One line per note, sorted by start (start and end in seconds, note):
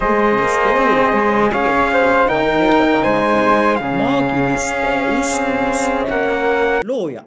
0.00 0.38 G#3
0.00 2.25 G#4
0.00 1.51 C5
0.00 1.52 D#5
0.38 0.76 A#3
0.76 1.13 C4
1.13 1.51 G#3
1.52 2.27 C#4
1.52 1.90 C#5
1.52 2.28 F5
1.93 2.28 C5
2.25 3.77 D#4
2.25 3.03 D#4
2.25 3.03 A#4
2.25 3.03 G5
3.03 3.79 G#3
3.03 3.79 C5
3.03 3.75 G#5
3.75 4.55 C#3
3.75 6.82 C#4
3.75 6.08 G#4
3.75 6.03 F5
4.56 5.30 C#4
5.30 6.06 C4
6.09 6.82 A#3
6.09 6.82 A#4
6.09 6.82 F#5